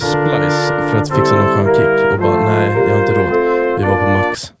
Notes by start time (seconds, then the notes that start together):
0.00 D3 D4 F4 A#4
1.09 G3 C4 E4 A4
1.63 A#3 A#4
2.17 F3 A3 F4 C5
2.71 G3 A#3
3.28 A3 C4
3.81 A#3 D4 D5